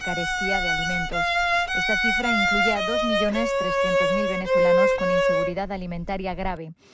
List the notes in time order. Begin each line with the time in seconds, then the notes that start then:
0.00 F#5
1.12 F5
1.67 F#5
2.22 F5
2.76 D#5
3.33 C#5
4.45 C5
4.98 C#5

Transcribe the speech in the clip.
carestía de alimentos. Esta cifra incluye a 2.300.000 venezolanos con inseguridad alimentaria grave.